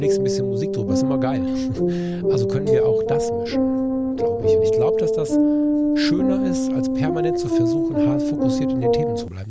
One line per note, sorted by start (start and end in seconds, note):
0.00 0.87 G3
0.87 1.75 C4
1.77 2.21 F3
2.22 2.65 G3
2.65 3.06 A3
3.06 3.50 A#3
3.51 4.17 C4
4.18 4.40 A#3
4.41 5.29 A3
5.29 6.17 D4
6.18 7.07 C4
7.07 7.48 F4
7.48 7.92 E4
7.93 8.37 D4
8.38 8.82 C4
8.82 9.26 A#3